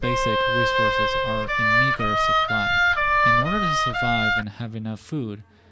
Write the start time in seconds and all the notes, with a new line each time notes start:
0.02 C5
1.47 D5
1.99 D#5
2.47 F5
2.96 D5
3.44 D#5
3.93 F5